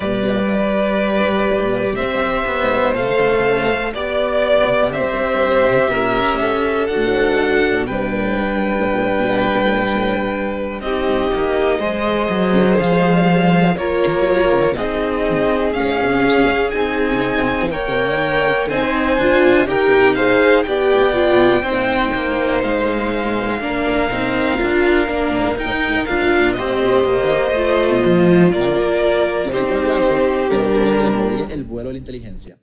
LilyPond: <<
  \new Staff \with { instrumentName = "violin" } { \time 4/4 \tempo 4 = 61 d''2 e''4 f''4 | d''4 e''2 fis''4 | g''2. dis''4~ | dis''4 f''4 cis''4 dis''4 |
f''4 gis''4 g''4 gis''4 | g''8 f''8 g''2 f''4~ | f''2 g''8 f''8 dis''4~ | dis''4 d''4 c''4 ais'4 | }
  \new Staff \with { instrumentName = "violin" } { \time 4/4 b'2 c''2 | d''4 c''4 ais'8 a'4. | b'2. g'4 | c''2 ais'4 gis'4~ |
gis'2 cis''4 c''4 | ais'8 c''8 d''4 c''2 | ais'2. c''4~ | c''4 ais'4 g'2 | }
  \new Staff \with { instrumentName = "viola" } { \time 4/4 g'2. a'4 | g'2. fis'4 | d'2. dis'4 | gis'2 f'4 dis'4 |
cis'4 dis'4 ais'4 dis'8 f'8 | g'8 gis'8 g'8 f'8 dis'2 | d'8 dis'8 f'8 d'8 dis'8 f'8 g'4 | f'2 dis'4 d'4 | }
  \new Staff \with { instrumentName = "cello" } { \time 4/4 g2 c'8 b8 a4 | b4 c'4 cis'4 d'4 | g2. c'8 ais8 | gis8 fis8 f4 ais4 c'4 |
cis'4 c'4 ais4 c'8 d'8 | dis'4 b4 c'8 ais8 gis4 | ais8 c'8 d'8 ais8 dis'8 d'8 c'8 ais8 | a8 f8 ais4 c'4 g4 | }
>>